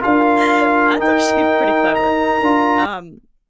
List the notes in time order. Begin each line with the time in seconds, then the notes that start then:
0.00 D4 F4 A#4 F5
0.98 D#4 G5
1.94 A#5
2.41 D4 F4